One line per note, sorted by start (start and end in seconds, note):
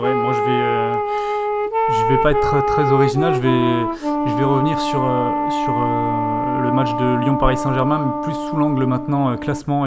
0.01 1.70 G#4
1.70 2.26 A4
2.30 3.12 G#4
3.12 3.40 F#4
3.40 3.96 E4
3.97 9.62 D4